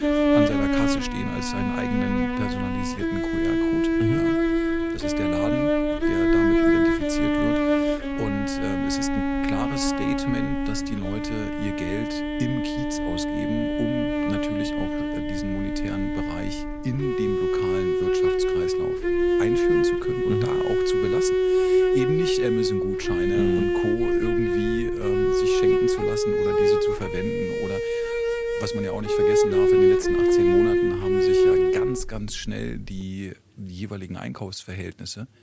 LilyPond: \new Staff \with { instrumentName = "viola" } { \time 4/4 \tempo 4 = 60 d'8 cis'8 b2 e'4~ | e'4 d'4 e'4 d'4 | cis'2. d'4~ | d'1~ |
d'4 fis'2 f'4 | fis'2. f'4~ | f'4 fis'4 gis'4 ais'4~ | ais'4 gis'8 fis'8 f'4 fis'4 | }